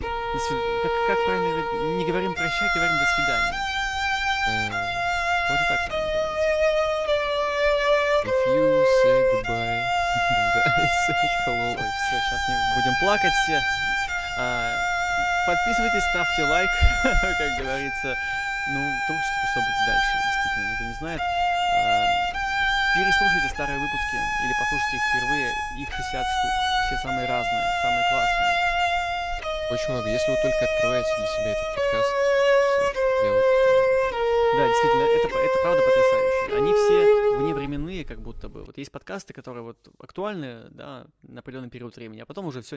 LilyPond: \new Staff \with { instrumentName = "violin" } { \time 4/4 \tempo 4 = 51 ais'2 f''4 g''4 | f''4 dis''4 d''4 c''4 | f''2 g''2 | f''2. g''4~ |
g''2 f''4 g''4 | gis''2 fis''4 f''4~ | f''4 dis''2 cis''4 | c''4 ais'4 c''4 gis'4 | }